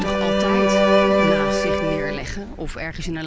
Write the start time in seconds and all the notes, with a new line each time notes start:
0.00 G3 G4 B4 D5